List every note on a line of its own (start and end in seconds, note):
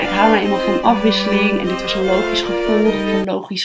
0.00 0.43 B3
0.00 0.41 D4
0.00 0.41 D5
0.00 0.41 F5
0.41 0.83 C4
0.41 0.62 D#4
0.41 0.84 C5
0.41 0.82 D#5
0.62 0.82 F4
0.82 1.65 G3
0.82 2.04 G4
0.82 1.65 B4
0.82 1.63 D5
1.63 1.85 C4
1.63 2.46 C5
1.63 2.02 D#5
1.85 2.05 A#3
2.02 2.44 A3
2.02 2.85 F4
2.02 2.43 F5
2.44 2.63 A#3
2.44 3.05 A#4
2.44 2.85 D5
2.63 2.83 A3
2.85 3.24 G3
2.85 3.24 D#4
2.85 3.24 D#5
3.05 3.24 A4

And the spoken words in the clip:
ik hou nou eenmaal van afwisseling. En dit was een logisch gevolg of een logisch